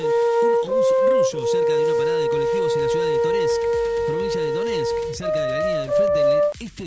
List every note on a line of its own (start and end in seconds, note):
0.00 0.65 A#4
0.67 1.32 C5
1.33 5.21 A#4
5.21 5.86 D#5
5.88 6.52 D5